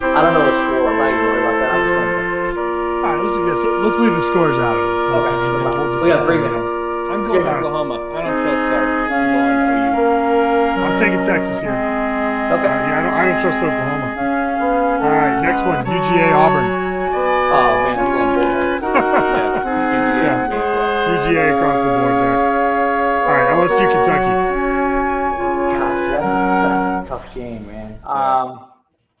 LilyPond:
<<
  \new Staff \with { instrumentName = "flute" } { \time 4/4 \tempo 4 = 71 c''2. d''4~ | d''1~ | d''4.~ d''16 dis''4 f''4~ f''16~ | f''8. dis''2.~ dis''16~ |
dis''8. f''4 fis''4 a''4 gis''16~ | gis''2~ gis''16 fis''4.~ fis''16~ | fis''4~ fis''16 f''2~ f''8. | fis''4 gis''2 fis''4 | }
  \new Staff \with { instrumentName = "oboe" } { \time 4/4 g'4 a'2 ais'4~ | ais'1~ | ais'4.~ ais'16 gis'2 ais'16~ | ais'4.~ ais'16 gis'2~ gis'16~ |
gis'4.~ gis'16 a'8 b'8 cis''4~ cis''16~ | cis''16 d''4 cis''8 b'8 ais'4 gis'8.~ | gis'16 c''4 cis''2~ cis''8.~ | cis''2~ cis''8 b'8 ais'4 | }
  \new Staff \with { instrumentName = "clarinet" } { \time 4/4 e'2 f'2~ | f'1~ | f'4.~ f'16 dis'4 cis'4~ cis'16~ | cis'4.~ cis'16 c'2~ c'16~ |
c'8. cis'2 fis'4~ fis'16~ | fis'4~ fis'16 f'4 fis'4 dis'8.~ | dis'16 gis'2.~ gis'8. | fis'2 f'4 cis'4 | }
  \new Staff \with { instrumentName = "bassoon" } { \time 4/4 c'4 a4 f4 ais4~ | ais1~ | ais4.~ ais16 c'4 cis'4 ais16~ | ais8. fis4 gis2~ gis16~ |
gis8. cis'8 b8 a8 gis8 fis4~ fis16~ | fis16 b4 cis'4 dis'4 c'8.~ | c'16 gis4 cis'2~ cis'16 b8 | ais8 fis8 cis'4 cis4 fis4 | }
>>